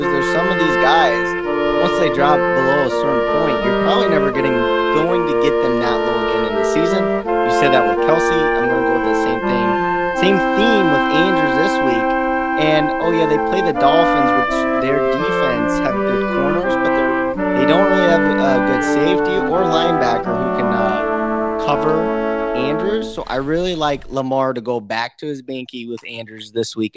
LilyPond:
<<
  \new Staff \with { instrumentName = "flute" } { \time 4/4 \tempo 4 = 83 c''2 d''4 c''4 | d''4 dis''4 c''4 d''4~ | d''4 e''4 f''4 g''4~ | g''4 a''4 g''2~ |
g''2 a''8 g''8 f''4 | e''4 d''2 c''4 | d''4 b'4 a'4 g'4 | fis'4 e'2. | }
  \new Staff \with { instrumentName = "oboe" } { \time 4/4 a'2 ais'4 a'4 | ais'2 c''4 ais'4~ | ais'2 c''4 d''4 | c''1~ |
c''2. d''4~ | d''8 c''4. b'4 g'4 | a'4. g'4 fis'8 e'4 | d'2 cis'2 | }
  \new Staff \with { instrumentName = "clarinet" } { \time 4/4 f'1~ | f'4 g'4 f'2~ | f'4 g'4 f'2 | e'4 f'4 e'2~ |
e'2. d'4 | e'8 g'8 a'8 d'8 g'8 f'8 e'4 | d'2~ d'8. c'16 b4 | a1 | }
  \new Staff \with { instrumentName = "bassoon" } { \time 4/4 f2 d4 f4 | ais8 a8 g4 a4 ais4 | a4. g8 a4 ais4~ | ais8 a8 g8 f8 c'2~ |
c'2 a4 b4 | c'4 f4 g4 c4 | fis4 g4 d4 e4 | fis8 g8 a2. | }
>>